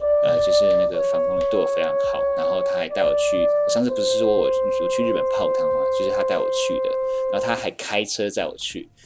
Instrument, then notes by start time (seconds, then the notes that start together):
horn
0.00 D5
0.93 C#5
2.89 D5
3.88 C5